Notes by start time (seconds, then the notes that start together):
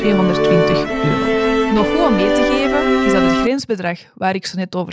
0.00 D3 A3 F#4 D5
0.84 A3 C4 A4 E5
1.76 B3 D4 D5
2.21 G4
2.60 C4 E5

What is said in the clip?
euro. Nog goed om mee te geven is dat het grensbedrag waar ik zo net over